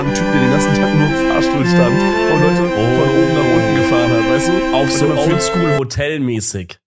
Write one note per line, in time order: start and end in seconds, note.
0.00 1.09 G3
0.00 1.06 D4
0.00 1.05 B4
0.06 1.63 G5
1.06 1.61 C4
1.06 1.58 E4
1.06 5.79 C5
1.61 1.86 F3
1.61 2.67 F4
1.61 2.64 A5
1.86 2.12 G3
2.12 2.37 A3
2.37 2.63 F3
2.64 5.79 C4
2.64 5.30 E4
2.64 5.27 G5
5.29 5.79 A4
5.29 5.79 E5